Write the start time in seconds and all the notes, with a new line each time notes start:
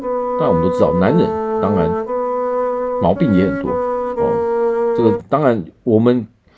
0.00 B3
1.03 A3
2.05 B3
3.14 C#4
3.64 B3
4.15 A#3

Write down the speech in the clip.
当然我们都知道，男人当然毛病也很多哦。这个当然，我们